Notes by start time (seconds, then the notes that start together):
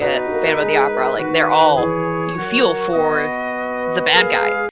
0.00 B3 D#4 F#4 B4
0.31 A#3
0.57 G#3 G#4
0.90 A#4
1.16 D#3 F#4 B4
1.76 E3 G#4 C#5
2.34 F#3 F#4 A#4
2.92 B3 B4 D#5
4.10 A#3 G#4 F5
4.39 G#3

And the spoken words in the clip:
at Phantom of the Opera, like they're all you feel for the bad guy.